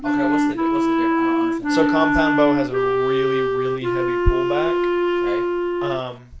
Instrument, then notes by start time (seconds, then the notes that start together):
clarinet
0.00 D4
0.54 E4
1.60 D4
2.70 G4
3.81 F4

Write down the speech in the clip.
Okay, what's the what's the difference? I don't understand. The So difference. compound bow has a really, really heavy pullback. Okay. Um,